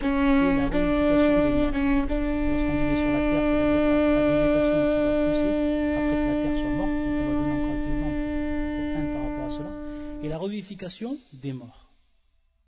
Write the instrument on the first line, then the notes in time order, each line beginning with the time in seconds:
viola
0.01 C#4
0.72 D4
1.72 C#4
2.08 D4